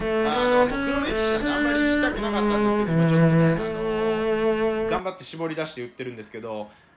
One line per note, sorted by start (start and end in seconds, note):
0.00 0.33 A3
0.33 0.69 B3
0.69 1.05 C#4
1.09 1.40 A3
1.40 2.12 D4
2.17 2.86 G#3
2.86 3.57 E3
3.57 4.99 A3